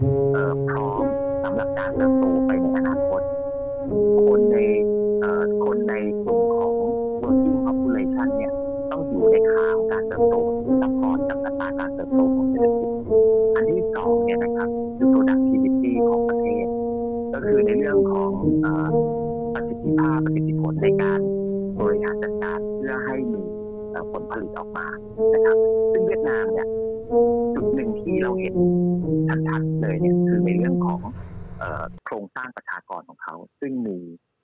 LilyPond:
\new Staff \with { instrumentName = "tuba" } { \time 4/4 \tempo 4 = 62 cis4 cis'4 c'4 cis'4 | gis2~ gis8 ais4 c'8~ | c'8 cis'4 a4 ais8 c'8 cis'8~ | cis'8 c'8 ais8 a4 ais4 c'8~ |
c'8 ais4. gis8 g8 dis8 ais8~ | ais8 dis4 g4 gis4.~ | gis2 a2 | ais8 gis8 fis8 f8 dis4 f4 | }